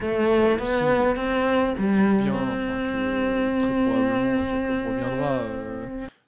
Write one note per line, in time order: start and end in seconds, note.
0.00 0.58 A3
0.58 1.16 B3
1.16 1.74 C4
1.77 2.32 G3
2.32 6.09 C4